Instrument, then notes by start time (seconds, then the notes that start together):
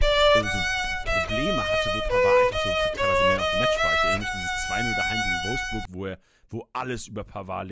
violin
0.01 D5
0.42 F#5
1.06 E5
1.28 D#5
2.09 B4
2.52 D#5
2.97 C#5
3.38 D#5
3.76 E5
4.21 F#5